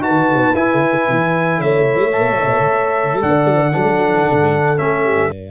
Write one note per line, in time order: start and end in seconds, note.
0.00 0.53 D#4
0.00 0.54 F#4
0.00 1.60 B4
0.00 0.55 A5
0.53 1.07 E4
0.53 2.12 E4
0.53 1.61 G#5
1.09 1.62 E3
1.60 3.21 A3
1.60 3.20 C#5
1.60 3.20 E5
2.12 3.71 A4
3.21 3.74 D3
3.21 3.73 D5
3.21 4.78 F#5
3.72 4.25 F#3
3.72 4.77 D4
3.72 5.04 A4
4.25 4.78 D3
4.77 5.32 A3
4.77 5.30 C#4
4.77 5.31 E5
5.04 5.30 G4